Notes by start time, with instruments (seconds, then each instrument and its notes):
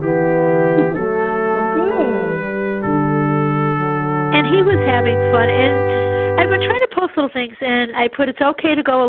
0.00 tuba E3, trombone B3, horn E4, trumpet G4
0.94 tuba F#3, trombone A3, horn D4, trumpet A4
1.88 tuba G3, trumpet B4
2.36 trombone G3
2.81 tuba D3, trumpet A4
3.76 trombone F#3
4.67 tuba G2, trombone B3, trumpet G4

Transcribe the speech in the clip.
well, good. And he was having fun. And I've been trying to post little things, and I put it's okay to go a